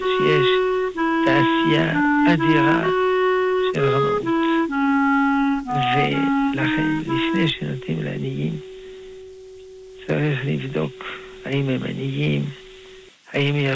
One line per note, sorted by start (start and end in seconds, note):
0.00 0.92 F#4
0.94 1.88 E4
1.90 2.37 D4
2.37 2.80 E4
2.80 3.74 F#4
3.75 4.21 G#4
4.22 4.67 E4
4.67 5.61 C#4
5.63 6.09 B3
6.09 6.54 C#4
6.54 7.01 D#4
7.06 7.49 E4
7.49 13.09 F#4